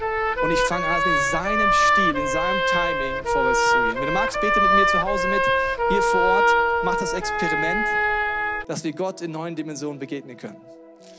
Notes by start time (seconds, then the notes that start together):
0.00 A4
0.36 B4
0.70 C#5
1.43 D5
2.13 C5
3.24 A#4
3.94 C5
4.32 D5
5.05 C5
5.77 A#4
7.21 G#4